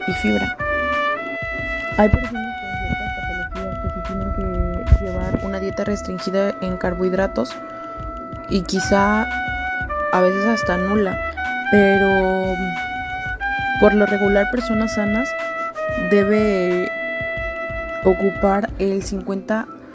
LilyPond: \new Staff \with { instrumentName = "trumpet" } { \time 4/4 \tempo 4 = 103 fis''4 d''4 e''2 | fis''2 e''2~ | e''1~ | e''2. fis''4~ |
fis''4 d''2 e''8 fis''8 | g''4 fis''2 g''4 | fis''4 e''2 dis''4 | e''1 | }